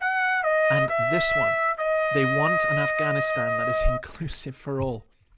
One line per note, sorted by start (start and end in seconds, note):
0.00 0.43 F#5
0.43 0.88 D#5
0.88 1.77 E5
1.77 4.05 D#5